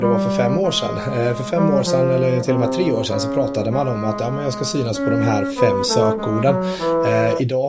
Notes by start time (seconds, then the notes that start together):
0.00 G3
0.61 G#3
1.55 G3
1.84 F3
2.44 C3
3.07 C#3
3.70 G#3
4.91 C#4
5.56 B3
5.88 A3
6.16 G#3
6.45 F#3
6.78 E3